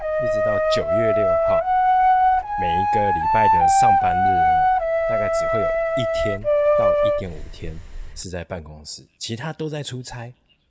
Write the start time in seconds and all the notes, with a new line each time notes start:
0.00 D#5
0.80 E5
1.60 F#5
2.42 G#5
3.21 A5
3.60 G5
4.00 F#5
4.79 E5
6.43 D5